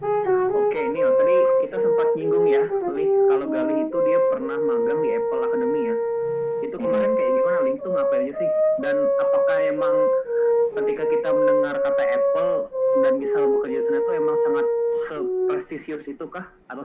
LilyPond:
\new Staff \with { instrumentName = "horn" } { \time 4/4 \tempo 4 = 123 gis'8 fis'8 gis'8 ais'8 c''4. ais'8~ | ais'8 gis'4 g'16 f'16 g'4 dis'4 | c''4 ais'2.~ | ais'2 c''2 |
cis''4 dis''4 cis''2 | c''4 ais'4 gis'8 ais'8 c''4 | cis''2 c''4 gis'4 | ais'2. fis'4 | }